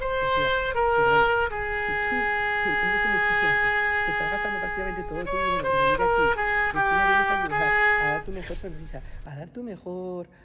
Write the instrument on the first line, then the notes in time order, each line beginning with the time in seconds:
oboe
0.00 C5
0.74 A#4
1.50 G#4
5.25 C#5
5.62 C5
5.98 A#4
6.35 G#4
6.74 G4
7.50 G#4